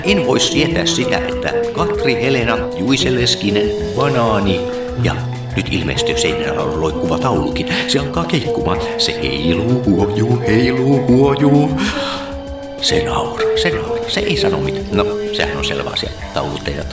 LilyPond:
\new Staff \with { instrumentName = "tuba" } { \time 4/4 \tempo 4 = 121 b4 e4 b4 ais8 gis8 | ais4 b4 fis4 gis4 | ais4 b4 b,2 | ais2 b2~ |
b4 ais2 b4 | gis4 ais4 b4 c'4 | cis'2 ais4 a4 | ais8 gis8 g4 gis2 | }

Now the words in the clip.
en voi sietää sitä, että Katri Helena, Juise Leskinen, Banaani ja nyt ilmeisesti jo seinällä on loikkuva taulukin. Se alkaa keikkumaan. Se heiluu, huojuu, heiluu, huojuu. Se nauraa, se nauraa. Se ei sano mitään. No, sehän on selvä asia. Taulut eivät